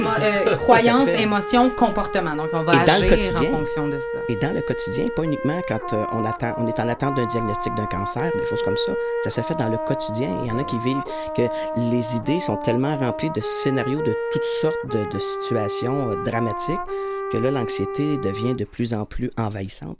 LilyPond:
\new Staff \with { instrumentName = "trombone" } { \time 4/4 \tempo 4 = 103 gis'4 ais'4 gis'2 | ais'1~ | ais'4 c''4 f'4 dis'4 | f'2 ais'2 |
dis'2 f'4 dis'4~ | dis'4 d'4 dis'4 gis'4 | ais'4. gis'8 g'2 | f'4 g'2. | }